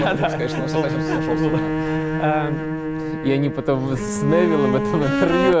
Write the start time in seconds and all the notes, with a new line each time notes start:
0.00 D#3
3.98 G#3
5.02 C#4
5.28 C4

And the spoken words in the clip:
что он сошел с ума. И они потом с Невиллом в этом интервью